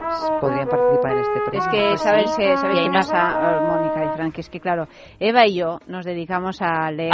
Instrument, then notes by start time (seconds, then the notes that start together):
trombone
0.00 E4
0.20 D#4
0.45 C#4
0.65 B3
1.08 G#4
1.55 F#4
1.77 E4
1.98 D#4
2.43 C#4
3.07 D#4
3.17 E4
3.32 D#4